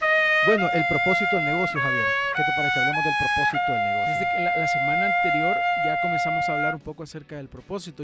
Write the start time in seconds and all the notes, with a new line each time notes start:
0.01 D#5
0.57 F5
1.75 C#5
2.34 F#5
2.93 G#5
3.53 F5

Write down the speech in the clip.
bueno, el propósito del negocio, Javier. ¿Qué te parece? Hablemos del propósito del negocio. Desde que la, la semana anterior ya comenzamos a hablar un poco acerca del propósito,